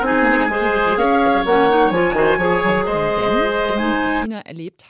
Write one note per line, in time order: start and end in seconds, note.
0.00 0.47 C4
0.00 0.50 D#4
0.00 0.97 G#5
0.06 0.51 G#4
0.49 0.96 G#3
0.49 1.44 G#4
0.49 0.98 C5
0.97 1.44 C#4
0.97 2.15 C#5
0.97 1.44 F5
1.45 1.90 A#3
1.45 1.69 C#4
1.45 1.90 F#5
1.69 1.92 D#4
1.90 2.12 F3
1.90 2.14 F4
1.90 2.84 G#5
2.12 2.36 D#3
2.12 2.38 F#4
2.12 2.37 C5
2.37 2.61 F3
2.37 3.78 G#4
2.37 2.84 C#5
2.64 2.87 F#3
2.84 4.26 G#3
2.84 4.26 C5
2.84 3.77 D#5
3.77 4.25 D#4
3.77 4.24 G#5